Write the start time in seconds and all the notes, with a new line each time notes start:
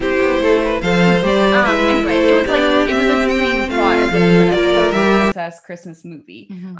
0.00 C4 E4 G4 C5
0.21 B3
0.40 A3 A4
0.63 B4
0.81 F3 A4 C5 F5
1.22 G3 G4 D5
1.61 G#3 E4 B4 E5
2.03 A3 A4
2.09 C5
2.44 B3 D4 G4 D5
2.88 C4 E5
3.28 G5
3.69 A3 F4 F5
4.10 F3 F4 A4
4.50 A#3 A#4 D5
4.74 A3
4.91 G3 G4 E5